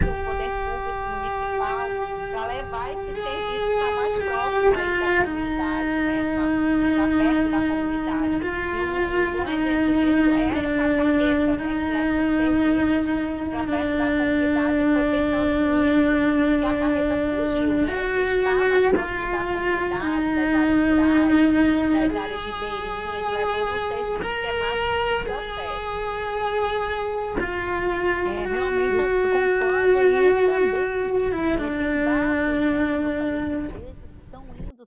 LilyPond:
\new Staff \with { instrumentName = "cello" } { \time 4/4 \tempo 4 = 57 g'2. gis'4 | g'8 f'8 dis'2. | f'4 dis'4 d'4 dis'4~ | dis'4 d'2.~ |
d'4 fis'4 f'4 dis'4~ | dis'4 gis'2 ais'4 | gis'2 f'4 fis'4~ | fis'4.~ fis'16 e'16 d'2 | }